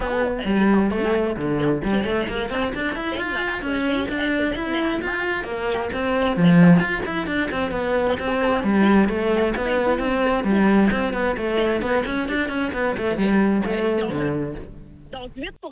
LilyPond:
\new Staff \with { instrumentName = "cello" } { \time 4/4 \tempo 4 = 132 b4 g4 a4 d4 | g8 a8 ais8 c'8 d'8 e'8 f'4 | cis'4 d'4 e'4 f'4 | ais4 c'4 f4 f'8 e'8 |
d'8 c'8 b4 c'4 g4 | a4 b4 c'4 g4 | c'8 b8 a4 b8 cis'8 d'8 cis'8 | b8 a8 g4 a4 d4 | }